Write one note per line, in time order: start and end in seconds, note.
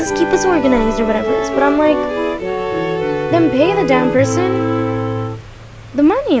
0.00 1.19 G3
0.00 1.21 D4
0.00 1.24 B4
0.00 0.59 G5
0.62 1.79 E5
1.19 1.78 A3
1.19 1.80 C#4
1.19 1.52 A4
1.52 1.78 G4
1.78 2.12 D4
1.78 2.08 F#4
1.78 2.39 D5
1.85 2.39 B3
2.08 2.41 E4
2.08 2.37 G#4
2.38 2.69 F#3
2.38 3.58 F#4
2.38 3.57 A4
2.38 2.99 C#5
2.71 3.00 E3
2.99 3.29 D3
2.99 4.17 B4
3.29 3.59 B2
3.58 4.16 E3
3.58 3.87 E4
3.58 4.18 G#4
3.88 4.18 D4
4.16 5.35 A2
4.16 5.38 C4
4.16 5.38 E4
4.16 5.39 A4